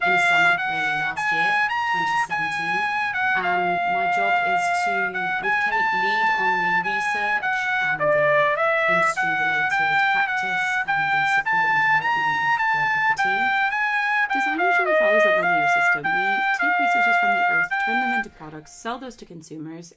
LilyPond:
\new Staff \with { instrumentName = "trumpet" } { \time 4/4 \tempo 4 = 105 f''4 fis''4 gis''4 ais''4 | gis''4. fis''8 f''2~ | f''4 fis''8 gis''8 a''2 | gis''4 fis''4 d''4 e''4 |
fis''4 g''4 fis''4 g''4 | a''4 ais''4 a''4 g''4 | gis''4 g''8 f''8 dis''4 f''4 | g''4 f''2 g''4 | }